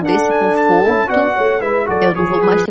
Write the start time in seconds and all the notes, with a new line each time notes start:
0.00 D4 A4 F#5
0.30 G#5
0.56 A5
0.84 C#4 E4
1.06 B3 F#4 D5 F#5
1.35 A3 C#5
1.60 G#3 E4 B4 E5
1.86 F#3 F#4 A4 D5
2.14 F3 G#4 C#5
2.41 B4